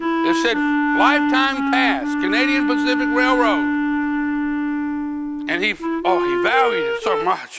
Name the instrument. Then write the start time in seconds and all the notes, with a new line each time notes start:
clarinet
0.00 E4
0.50 D4
1.49 C#4
1.99 D4
5.79 E4
6.02 F4
6.50 A#4
7.01 A4